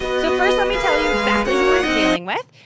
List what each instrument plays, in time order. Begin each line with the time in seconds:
0.00 cello B3, viola F#4, violin B4 D#5
0.72 cello A#3, viola G#4, violin F5
1.12 cello G#3
1.45 cello A#3, viola F#4, violin C#5 F#5
1.82 cello C4, viola D#4, violin D#5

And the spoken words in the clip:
So, first, let me tell you exactly who we're dealing with.